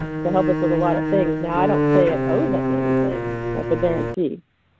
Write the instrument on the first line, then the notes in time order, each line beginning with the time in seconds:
cello
0.00 D#3
1.55 D3
2.09 C3
3.11 A#2